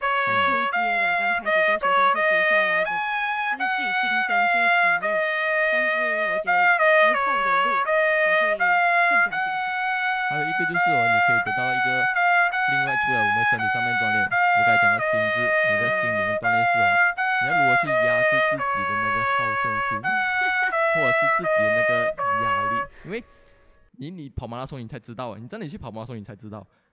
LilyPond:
\new Staff \with { instrumentName = "trumpet" } { \time 4/4 \tempo 4 = 84 cis''4 f''4 dis''8 cis''8 dis''4 | gis''4 fis''4 f''4 dis''4~ | dis''4 f''8 dis''8 cis''4 dis''4 | f''4 fis''2 f''4 |
fis''4 f''8 fis''8 gis''4 fis''4 | f''4 dis''2 f''4 | fis''8 f''8 dis''4 cis''2 | fis''4 e''4 dis''4 cis''4 | }